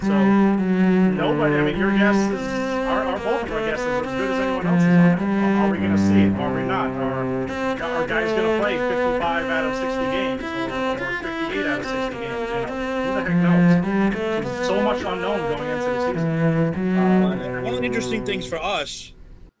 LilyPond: \new Staff \with { instrumentName = "cello" } { \time 4/4 \tempo 4 = 104 g4 fis4 d4 g4 | c'4. ais8 a8 b8 c'4 | f4 g4 g,4 c4~ | c4 c'8 b8 a4 b4 |
c'2 e'8 c'8 f'8 e'8 | d'8 c'8 ais4 c'4 f4 | g8 a8 b4 ais4 b4 | e4 fis4 b,2 | }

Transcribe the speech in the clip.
So nobody, I mean, your guess is, are, are both of our guesses as good as anyone else's on that? Are, are we going to see it? Are we not? Are, are guys going to play 55 out of 60 games or, or 58 out of 60 games? You know, who the heck knows? So there's so much unknown going into the season. Uh, Well, one of the interesting things for us,